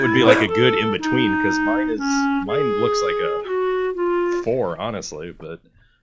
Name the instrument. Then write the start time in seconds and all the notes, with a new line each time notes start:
clarinet
0.00 E4
0.47 A4
0.99 D#4
1.96 C#4
2.45 G#4
3.44 F#4
3.94 F4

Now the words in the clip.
would be like a good in between because mine is mine looks like a four, honestly. But